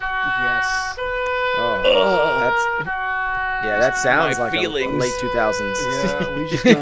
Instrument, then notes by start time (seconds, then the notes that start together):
oboe
0.00 F#4
0.97 B4
1.92 A#4
2.84 F#4
4.79 B4